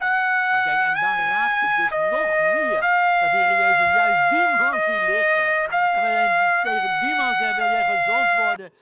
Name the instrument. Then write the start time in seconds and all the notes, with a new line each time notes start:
trumpet
0.00 F#5
0.95 G#5
1.91 D#5
2.81 F5
4.72 D#5
5.71 F5
6.65 F#5
7.60 F5